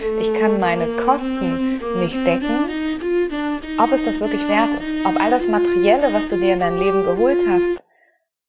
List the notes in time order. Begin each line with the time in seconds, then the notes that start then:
0.00 A3
0.60 A#3
1.19 C4
1.80 A#3
2.11 C4
2.41 D4
2.68 D#4
3.01 F4
3.29 D4
3.62 D#4
4.23 D4
4.80 D#4
5.39 F4
6.00 D#4
6.29 F4
6.60 G4
7.16 F4